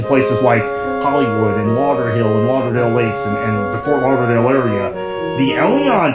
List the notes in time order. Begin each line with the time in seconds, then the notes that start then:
0.00 G#3 G#4 C5 D#5
0.53 C#4 C#5 F5
0.83 C4
1.11 A#3 A#4
1.34 G#3
1.64 F#3 D#5
2.18 G#3 G#4 C5
2.72 C#3 C#5 F5
3.28 C#4
3.54 B3
3.82 A#3 F#4 F#5
4.08 F5
4.35 B3 D#5
4.66 B4
4.90 F#3 A#4 C#5
5.17 E3
5.44 D#3 G4 D#5
5.71 C#5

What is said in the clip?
places like Hollywood and Lauderhill and Lauderdale Lakes and, and the Fort Lauderdale area, the Elian